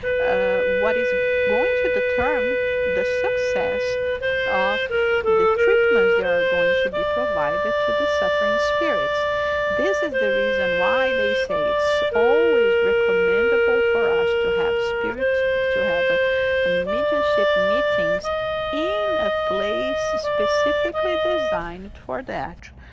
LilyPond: \new Staff \with { instrumentName = "clarinet" } { \time 4/4 \tempo 4 = 89 b'1~ | b'2~ b'16 c''4 ais'8 a'16~ | a'16 ais'4 c''4 d''4.~ d''16~ | d''2. c''4~ |
c''4 d''4 ais'2~ | ais'2~ ais'8 c''4.~ | c''4 d''2 dis''4~ | dis''2 d''4 dis''4 | }